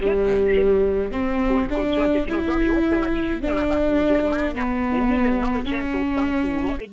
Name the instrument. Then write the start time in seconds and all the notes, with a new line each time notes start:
viola
0.00 G3
1.11 C4
1.69 D4
2.29 E4
3.42 D4
4.54 B3
5.65 C#4